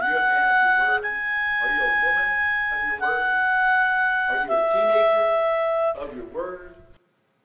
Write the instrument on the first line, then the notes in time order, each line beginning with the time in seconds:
clarinet
0.00 F#5
1.02 G#5
2.99 F#5
4.47 E5